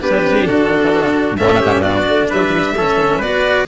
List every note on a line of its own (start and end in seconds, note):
0.00 0.23 B3
0.00 1.37 D4
0.00 0.47 G4
0.00 0.44 B4
0.23 0.46 C4
0.44 1.38 D4
0.44 1.39 F#4
0.44 1.36 A4
1.36 1.83 A3
1.36 1.82 C#4
1.36 1.61 A4
1.36 1.82 E5
1.61 1.81 G4
1.81 2.06 B3
1.81 2.74 D4
1.81 2.27 F#4
1.81 2.28 D5
2.08 2.31 A3
2.29 2.75 G3
2.29 2.75 B4
2.29 3.21 E5
2.75 3.20 A3
2.75 3.23 C#4
2.75 3.17 A4
3.17 3.65 B3
3.17 3.65 F#4
3.17 3.63 B4
3.17 3.65 D5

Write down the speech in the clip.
Sergi, bona tarda. Bona tarda. Esteu tristos? Esteu bé?